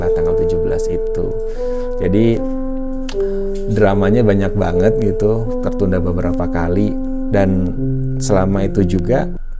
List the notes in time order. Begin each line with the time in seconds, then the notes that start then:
0.00 A3
1.55 B3
2.34 C4
3.12 G3
3.89 G#3
4.69 A3
5.44 B3
6.22 C4
7.75 C3
8.55 F3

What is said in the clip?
lah tanggal 17 itu. Jadi dramanya banyak banget gitu tertunda beberapa kali. Dan selama itu juga